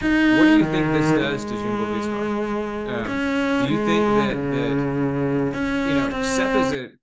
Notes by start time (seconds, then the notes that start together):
0.01 D#4
0.61 D#3
1.21 G#3
3.07 C#4
3.68 G#3
4.32 C#3
5.53 C#4
6.11 C4